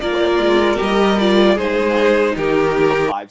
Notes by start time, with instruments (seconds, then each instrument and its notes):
0.00 cello A#3, viola F4, violin A#4 D5
0.38 cello G#3
0.77 cello G3, viola G4, violin D#5
1.19 viola F4, violin D5
1.54 cello G#3, viola D#4, violin G#4 C5
2.36 cello D#3, violin G4 A#4